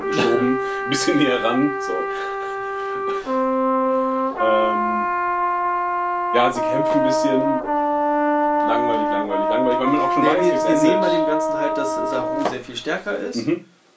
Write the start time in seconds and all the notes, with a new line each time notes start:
0.00 G4
3.25 C4
4.36 F4
6.55 D#4
7.64 D4
9.29 D#4
9.83 F4
10.35 D#4